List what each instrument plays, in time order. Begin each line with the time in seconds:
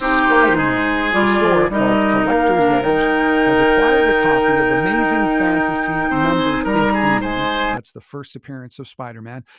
0.00 bassoon C4, clarinet D#4, oboe G4, flute C5
0.28 bassoon A#3
0.57 bassoon G#3, oboe G#4
1.12 bassoon G3, clarinet F4, flute D5
1.42 bassoon F3
1.69 bassoon G3, clarinet D#4, oboe A#4, flute D#5
2.25 bassoon A#3, flute F5
2.55 clarinet D4
2.81 bassoon D#3, clarinet D#4, flute G5
4.97 bassoon D#4
6.09 bassoon C4, oboe C5
6.36 flute G#5
6.64 bassoon G3, oboe A#4, flute A#5
6.93 oboe G#4
7.20 bassoon G#3, oboe C5, flute G#5